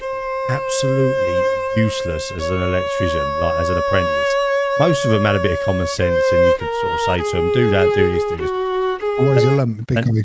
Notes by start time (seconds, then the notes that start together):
0.00 C5
2.38 C#5
5.98 C5
6.59 A#4
7.18 G#4
8.39 F#4
9.00 G#4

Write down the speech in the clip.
absolutely useless as an electrician, like as an apprentice. Most of them had a bit of common sense, and you could sort of say to them, "Do that, do this, do this." Is your lump big guy?